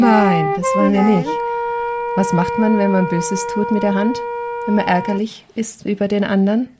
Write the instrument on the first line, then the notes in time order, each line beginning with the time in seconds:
saxophone
0.00 G4
0.61 C5
0.92 G#4
1.24 A#4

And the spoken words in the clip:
Nein, das wollen wir Nein. nicht. Was macht man, wenn man Böses tut mit der Hand? Wenn man ärgerlich ist über den anderen?